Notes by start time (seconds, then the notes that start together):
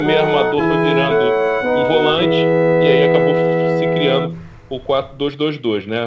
0.00 F#3 D#4 A4 F#5
0.56 E3 E4 G#4 G#5
1.07 A3 C#5 F#5
1.61 B3 D#4 B4
1.90 F#4
2.16 E3 B3 G#4 E5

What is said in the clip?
meio armador foi virando um volante, e aí acabou se criando o 4-2-2-2, né?